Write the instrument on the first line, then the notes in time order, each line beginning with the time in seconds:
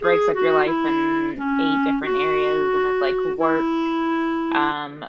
clarinet
0.01 G#4
0.33 F#4
0.65 E4
1.36 C#4
2.03 F#4
3.37 E4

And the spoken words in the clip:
breaks up your life in eight different areas, and it's like work, um,